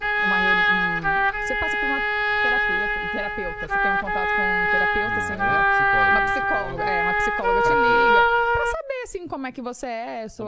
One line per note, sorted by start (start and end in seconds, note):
0.00 1.01 G#4
1.02 1.32 G4
1.32 3.68 G#4
3.68 4.02 G4
4.06 5.37 G#4
5.37 6.72 G4
6.76 7.42 G#4
7.42 8.75 A#4